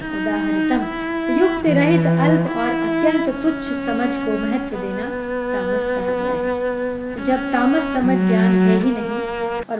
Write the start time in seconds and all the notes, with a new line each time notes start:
0.00 D#4
0.80 E4
1.66 E3
2.46 E4
3.28 C#4
4.72 B3
7.17 C#4
8.02 F#3
8.81 A#3